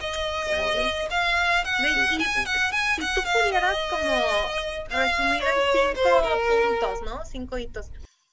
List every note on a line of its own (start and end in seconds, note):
0.00 1.08 D#5
1.10 1.64 F5
1.64 2.18 F#5
2.19 2.45 G#5
2.45 2.71 F#5
2.71 2.99 G#5
3.00 3.25 F#5
3.25 3.51 F5
3.51 4.86 D#5
4.90 5.40 F5
5.40 5.94 C#5
5.95 6.22 C5
6.23 7.04 A#4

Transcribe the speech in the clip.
Padrísimo. Y si tú pudieras como resumir en cinco puntos, ¿no? Cinco hitos